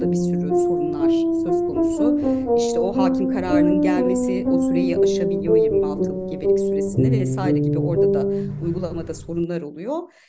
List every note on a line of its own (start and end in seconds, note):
0.00 0.49 F3
0.49 0.98 F4
0.98 1.47 E4
1.47 1.72 F4
1.75 1.97 E4
1.97 2.21 D4
2.22 2.46 C4
2.46 2.94 A#3
2.94 3.43 C4
3.49 3.96 D4
3.96 4.44 B3
4.44 4.94 C4
4.95 5.44 G3
5.46 5.70 A3
5.70 5.95 G3
5.97 6.42 F#3
6.42 6.92 G3
6.96 7.42 C3
7.42 7.91 D3
7.95 8.44 G3